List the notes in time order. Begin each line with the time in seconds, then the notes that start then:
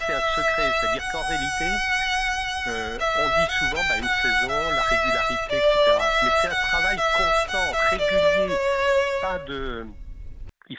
0.00 E5
0.98 F#5
2.99 E5
3.49 F#5
3.75 G5
4.02 F#5
4.48 E5
5.49 D5
5.99 E5
6.50 F#5
6.97 E5
7.48 F#5
7.73 E5
7.98 D5
8.47 C#5